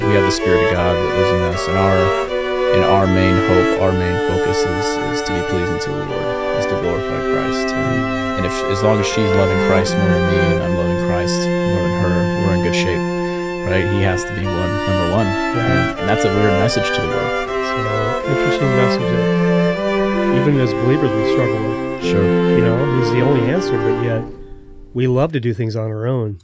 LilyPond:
<<
  \new Staff \with { instrumentName = "violin" } { \time 4/4 \tempo 4 = 79 b'8 cis''8 d''4 e''4 d''4 | e''4 fis''2. | d''4 e''2. | f''4 g''4 a''2~ |
a''2. ais''4 | a''8 g''8 f''4 g''8 f''8 e''4 | f''8 e''8 d''2 c''4~ | c''4 a'4 ais'4 g'4 | }
  \new Staff \with { instrumentName = "violin" } { \time 4/4 g'8 a'8 b'4 cis''4 b'4 | a'1 | g'2. c''4~ | c''1~ |
c''2. d''4 | e''4 d''2 c''4~ | c''2 b'4 g'4~ | g'4 f'2. | }
  \new Staff \with { instrumentName = "viola" } { \time 4/4 e'4 fis'4 g'4 fis'4 | e'4 d'2.~ | d'4 c'2 g'4 | a'4 g'4 f'2~ |
f'1 | e'4 a'4 g'2 | f'8 g'8 a'4 g'8 f'8 e'4~ | e'4 c'4 ais8 c'8 d'4 | }
  \new Staff \with { instrumentName = "cello" } { \time 4/4 e'4 b4 ais4 b4 | cis'4 d'2. | b4 c'2~ c'8 ais8 | a8 g8 f8 e8 f2~ |
f2 f'4 d'4 | cis'4 d'8 c'8 b4 c'8 b8 | a8 g8 f4 g4 c4~ | c4 f4 d4 ais,4 | }
>>